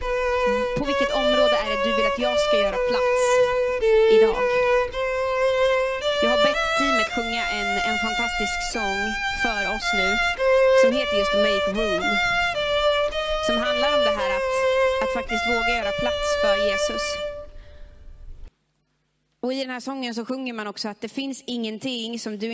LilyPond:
\new Staff \with { instrumentName = "violin" } { \time 4/4 \tempo 4 = 110 b'4. cis''8 d''4 cis''4 | d''4 b'2 a'4 | b'4 c''2 d''4 | e''4 f''2. |
g''2 f''4 c''4 | d''4. dis''8 f''4 d''4 | dis''4 d''4 c''2 | f''4 d''2. | }